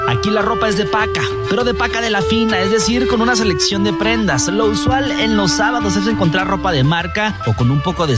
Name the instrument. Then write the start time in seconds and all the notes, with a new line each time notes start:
clarinet
0.00 G4
2.13 A4
2.92 G4
3.16 F#4
3.69 E4
4.26 D4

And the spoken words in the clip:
Aquí la ropa es de paca, pero de paca de la fina, es decir, con una selección de prendas. Lo usual en los sábados es encontrar ropa de marca o con un poco de